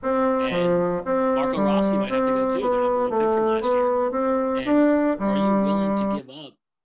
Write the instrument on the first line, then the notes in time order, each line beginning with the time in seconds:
bassoon
0.02 C4
0.50 F3
1.05 C4
1.55 G3
2.09 C4
2.60 B3
3.09 A3
3.60 B3
4.11 C4
4.65 D4
5.19 G3